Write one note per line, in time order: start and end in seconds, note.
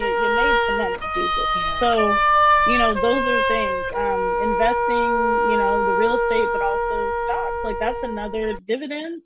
0.00 0.98 A#4
1.00 1.97 D#5
1.97 2.94 D5
2.94 3.93 C5
3.93 8.59 A#4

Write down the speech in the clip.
you, you made some money, Jesus. Yeah. So, you know, those are things. Um, investing, you know, the real estate, but also stocks. Like that's another dividends.